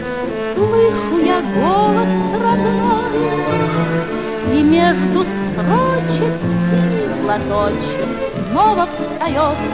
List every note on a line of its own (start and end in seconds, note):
0.00 0.28 B3
0.28 0.56 A3
0.56 1.14 G#3
1.14 1.44 A3
1.44 1.73 G3
1.74 2.32 F#3
2.34 2.90 G3
2.90 3.48 D3
3.48 4.06 E3
4.06 4.63 A3
4.63 5.21 F#3
5.24 5.53 G3
5.54 5.81 F3
5.81 6.39 E3
6.40 6.98 F3
6.98 7.56 C3
7.58 8.16 D3